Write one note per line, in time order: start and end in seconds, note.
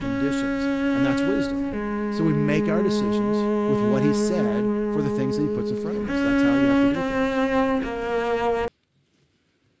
0.00 1.72 C#4
1.72 6.07 G#3
6.08 6.94 C#4
6.94 7.81 C4
7.83 8.68 A#3